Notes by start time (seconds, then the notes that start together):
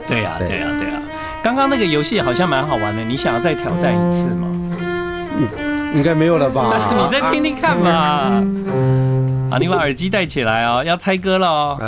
0.00 D#4
0.56 D4
1.06 D#4
1.60 E4
2.14 F4
2.66 E4
3.16 F4
3.69 F3
4.78 F4
5.26 D#4
5.56 D4
6.05 D#4
6.30 C4
6.59 A3
6.86 B3
7.12 C4
7.66 F3
8.18 G3
8.69 C3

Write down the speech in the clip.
对呀，对呀，对呀。刚刚那个游戏好像蛮好玩的，你想要再挑战一次吗？嗯，应该没有了吧？你再听听看嘛。啊，你把耳机戴起来哦， 要猜歌了哦。